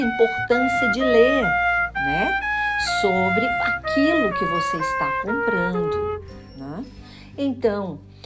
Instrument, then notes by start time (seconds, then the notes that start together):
trumpet
0.00 F#5
0.50 F5
0.99 D#5
1.42 F5
1.94 G5
2.41 G#5
2.86 F5
3.83 D#5
4.31 C#5
4.79 C5
5.27 A#4
5.73 G#4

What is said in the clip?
importância de ler, né? Sobre aquilo que você está comprando, né? Então,